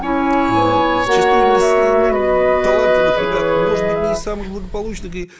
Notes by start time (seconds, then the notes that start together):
0.00 C#4 E4 C#5 G#5
0.53 B3
1.05 A#3 F#4 F#5
1.59 E5
2.09 B3 B4 D#5
3.14 E3 G#4 C#5
3.71 D#5
3.94 E5